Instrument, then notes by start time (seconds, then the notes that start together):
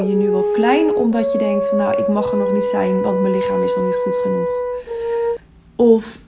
horn
0.00 G#4
1.11 C#5
2.16 B4
4.87 A#4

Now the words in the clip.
je je nu wel klein omdat je denkt van nou, ik mag er nog niet zijn, want mijn lichaam is nog niet goed genoeg. Of